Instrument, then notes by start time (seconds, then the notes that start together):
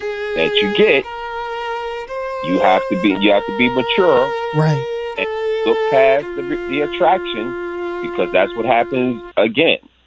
violin
0.00 G#4
1.03 A#4
2.07 C5
3.09 A#4
5.15 A4
6.21 F4